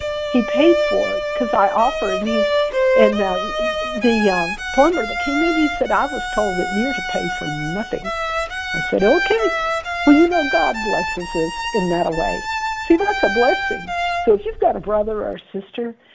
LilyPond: \new Staff \with { instrumentName = "violin" } { \time 4/4 \tempo 4 = 134 d''1 | dis''4 d''4 c''4 dis''4~ | dis''4 gis''4~ gis''16 fis''8. f''4~ | f''4 fis''2.~ |
fis''2 e''4 fis''4 | g''4 e''4 f''4 g''4 | a''4 ais''2 a''4~ | a''4 g''2 f''4 | }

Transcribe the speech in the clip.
he paid for it because I offered, and he's and uh, the uh, plumber that came in, he said, I was told that you're to pay for nothing. I said, okay. Well, you know, God blesses us in that way. See, that's a blessing. So if you've got a brother or a sister